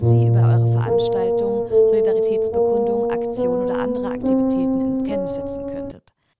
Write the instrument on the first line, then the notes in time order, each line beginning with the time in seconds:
tuba
0.00 A#2
0.86 A#3
1.69 A3
2.51 A#3
3.36 B3
4.23 C4
5.07 C#4